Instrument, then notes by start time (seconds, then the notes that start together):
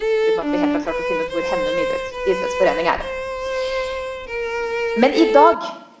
violin
0.00 A4
0.41 D4
0.86 B4
1.28 C5
2.11 B4
3.00 C5
4.27 A#4
5.12 A4